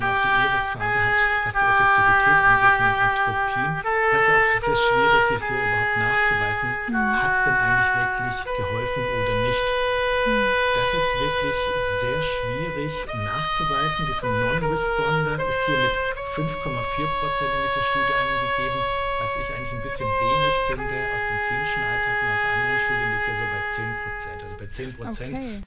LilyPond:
\new Staff \with { instrumentName = "oboe" } { \time 4/4 \tempo 4 = 78 g'4 gis'4 g'2~ | g'4 a'4 ais'4 gis'4~ | gis'4 fis'2 b'4~ | b'1~ |
b'4 dis''4. b'8 ais'4 | c''4 cis''2.~ | cis''2 c''4 gis'4~ | gis'1 | }